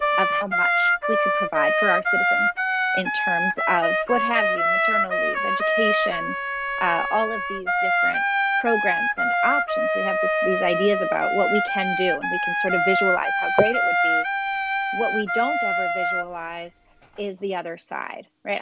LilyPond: \new Staff \with { instrumentName = "trumpet" } { \time 4/4 \tempo 4 = 118 d''4 f''4 d''4 dis''4 | f''4 fis''4 gis''4 e''8 dis''8 | cis''8 dis''8 e''4 dis''8 cis''8 dis''4 | cis''2. f''4 |
g''4 gis''4 f''4 dis''4~ | dis''2 f''4 g''4 | gis''4 f''4 g''4 f''4 | g''2 f''2 | }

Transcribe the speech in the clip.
of how much we could provide for our citizens in terms of what have you, maternal leave, education, uh, all of these different programs and options. We have this, these ideas about what we can do, and we can sort of visualize how great it would be. What we don't ever visualize is the other side, right?